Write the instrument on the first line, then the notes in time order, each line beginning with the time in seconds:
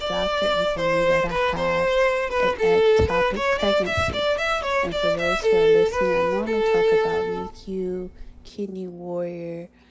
violin
0.00 D5
0.76 C5
1.29 B4
1.56 C5
2.30 B4
2.58 A4
3.08 B4
3.36 C#5
3.59 D5
3.86 E5
4.13 D5
4.38 E5
4.62 C#5
4.91 D5
5.18 E5
5.42 A4
5.91 B4
6.46 A4